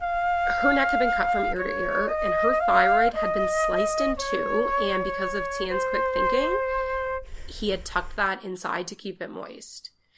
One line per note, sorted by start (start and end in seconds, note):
0.00 1.55 F5
1.57 2.08 C#5
2.08 2.59 D#5
2.60 3.11 F5
3.12 4.16 D#5
4.16 5.69 C#5
5.69 7.24 C5